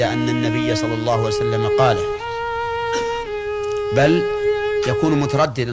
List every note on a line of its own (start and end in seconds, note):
0.00 1.10 D#4
1.11 2.19 G#4
2.19 3.25 A#4
3.25 5.43 G#4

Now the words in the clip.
أن النبي صلى الله عليه وسلم قاله. بل يكون مترددا